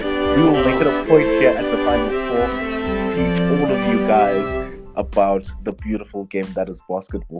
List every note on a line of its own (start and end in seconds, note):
0.00 0.54 B3
0.00 0.54 D4
0.00 1.06 G4
0.00 0.52 D5
0.53 0.78 C4
0.53 0.79 C4
0.53 1.05 E5
0.78 1.04 B3
0.78 1.05 D4
1.04 1.57 A3
1.04 1.57 E4
1.04 1.58 A4
1.04 1.58 C5
1.57 2.10 B3
1.57 2.09 D4
1.57 2.63 G4
1.57 2.10 D5
2.10 2.36 C4
2.10 3.66 C4
2.10 3.16 E5
2.37 2.59 B3
2.59 2.85 A3
2.59 3.67 A4
2.87 3.13 G3
3.13 3.65 F3
3.13 4.17 D5
3.65 4.17 G3
3.65 4.18 B3
3.65 4.72 G4
4.17 4.70 C3
4.17 4.72 G3
4.17 4.69 E5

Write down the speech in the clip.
We will Wow. make it a point here at the Final Four to teach all of you guys about the beautiful game that is basketball.